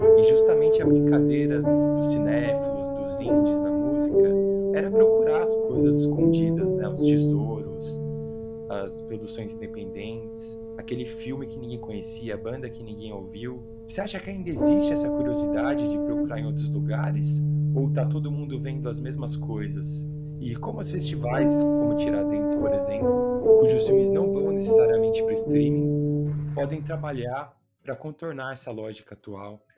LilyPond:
\new Staff \with { instrumentName = "tuba" } { \time 4/4 \tempo 4 = 73 a4 d4 d'4 cis'4 | d'4 g4 a4 d8 e8 | fis8 d8 a2.~ | a1~ |
a4.~ a16 d'2 d16~ | d1~ | d2 d'4. cis'8 | b8 a8 g4 a4 d4 | }